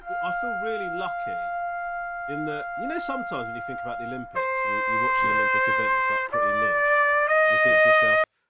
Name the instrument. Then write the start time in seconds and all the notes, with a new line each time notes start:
trumpet
0.00 F5
4.35 C5
6.32 D5
7.28 D#5